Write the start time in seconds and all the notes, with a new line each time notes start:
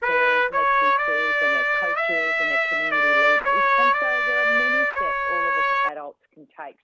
0.02 B4
0.52 C#5
0.97 D5
1.96 E5
2.91 D5
3.44 C#5
3.93 D5
4.94 C#5